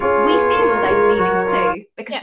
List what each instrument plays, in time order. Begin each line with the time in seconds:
0.00 tuba C#4, trombone F4, horn G#4, trumpet C#5
0.29 tuba B3
0.58 tuba A#3, horn A#4
0.89 tuba G#3
1.17 tuba F#3, trombone F#4
1.47 trombone F4